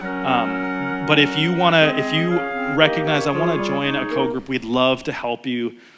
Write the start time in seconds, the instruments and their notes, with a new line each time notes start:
0.00 bassoon F#3, clarinet C#4, trumpet A#4 F#5
1.77 bassoon G#3, clarinet C4, trumpet G#4 D#5
2.26 bassoon C#3, trumpet F5
2.32 clarinet C#4
2.52 clarinet C4
2.78 bassoon D#3, clarinet A#3, trumpet G4 D#5
3.05 trumpet C#5
3.26 bassoon F3, clarinet F4, trumpet G#4
3.56 bassoon G3
3.81 bassoon G#3, clarinet D#4
4.09 bassoon A#3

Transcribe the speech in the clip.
Um, but if you want to, if you recognize I want to join a co group, we'd love to help you